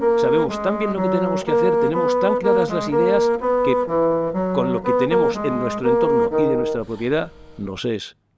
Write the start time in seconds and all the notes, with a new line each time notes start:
0.00 A#3
0.47 G#3
0.96 F#3
1.46 A#3
1.92 B3
2.43 A#3
2.68 G#3
2.90 A#3
3.40 B3
3.86 E3
4.33 F#3
4.83 B3
5.09 A#3
5.33 G#3
5.82 A#3
6.29 D#3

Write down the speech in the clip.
sabemos tan bien lo que tenemos que hacer, tenemos tan claras las ideas que con lo que tenemos en nuestro entorno y de nuestra propiedad es,